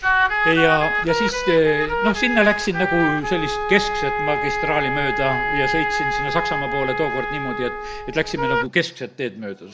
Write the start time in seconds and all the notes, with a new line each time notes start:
0.02 F#4
0.29 G#4
0.55 F#4
0.79 G#4
1.07 A#4
1.31 B4
1.64 G#4
1.88 A#4
2.14 G#4
2.73 G4
3.22 G#4
8.36 A#4